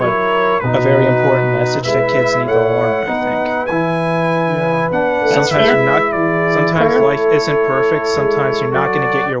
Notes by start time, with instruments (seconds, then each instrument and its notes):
0.00 tuba F#3, trombone E4, horn A#4, trumpet C#5
0.59 tuba B2, trombone D#4, horn F#4, trumpet B4
1.83 tuba G#3, trombone E4, horn B4, trumpet E5
2.45 tuba A3, horn C#5, trumpet F#5
3.05 tuba B3, trombone D#4, horn B4
3.66 tuba E3, trombone E4, trumpet G#5
4.91 tuba B3, trombone D4, trumpet F#5
5.21 tuba A3
5.51 tuba G#3, trombone E4, trumpet E5
6.12 tuba E3, horn G#4, trumpet D5
6.74 tuba A3, horn A4, trumpet C#5
8.15 tuba G#3
8.71 tuba F#3, trombone F#4, trumpet D5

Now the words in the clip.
a, a very important message that kids need to learn. I think yeah. That's sometimes fair. you're not. Sometimes Fair. life isn't perfect. Sometimes you're not going to get your